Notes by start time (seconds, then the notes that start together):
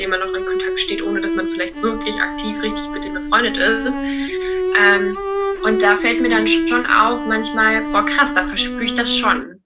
0.02 F#4
0.86 E4
1.73 D4
3.42 C#4
4.28 F#4
5.14 G4
5.58 F#4
5.98 E4
6.87 D4
8.56 B3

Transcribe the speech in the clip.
denen man noch in Kontakt steht, ohne dass man vielleicht wirklich aktiv richtig mit denen befreundet ist. Ähm, und da fällt mir dann schon auf, manchmal, boah, krass, da verspüre ich das schon.